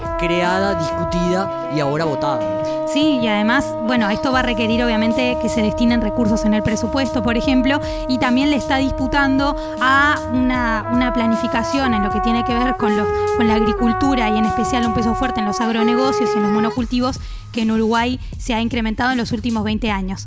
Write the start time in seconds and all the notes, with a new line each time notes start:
0.00 E4
2.03 D#4
10.83 E4
11.84 F#4
12.79 G#4
13.77 F#4
15.77 G#4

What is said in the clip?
creada, discutida y ahora votada. Sí, y además, bueno, esto va a requerir obviamente que se destinen recursos en el presupuesto, por ejemplo, y también le está disputando a una, una planificación en lo que tiene que ver con, los, con la agricultura y en especial un peso fuerte en los agronegocios y en los monocultivos que en Uruguay se ha incrementado en los últimos 20 años.